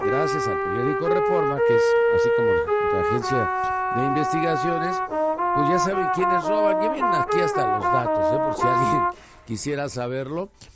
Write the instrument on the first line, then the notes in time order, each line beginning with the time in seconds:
trombone
0.00 G4
1.04 G#4
1.57 A#4
2.67 G#4
3.21 F#4
5.10 D#4
5.37 F4
5.91 F#4
6.20 F4
6.43 D#4
7.00 F4
7.28 G#4
7.53 F#4
7.82 F4
8.03 D#4
8.60 F4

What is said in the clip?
gracias al periódico Reforma, que es así como nuestra agencia de investigaciones, pues ya saben quiénes roban. Ya vienen aquí hasta los datos, ¿eh? por si alguien quisiera saberlo.